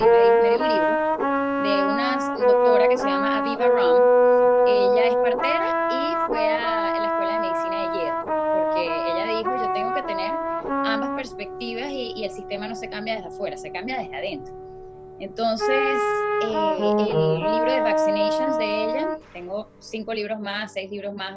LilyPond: \new Staff \with { instrumentName = "trombone" } { \time 4/4 \tempo 4 = 100 ais4 dis'4 cis'2 | b4 cis'4 b2~ | b4 e'4. dis'8 e'4~ | e'4.~ e'16 dis'4 e'4 fis'16~ |
fis'8. e'4 cis'4 fis'4~ fis'16~ | fis'1~ | fis'2 gis'4. dis'8 | gis8 dis8 dis'2. | }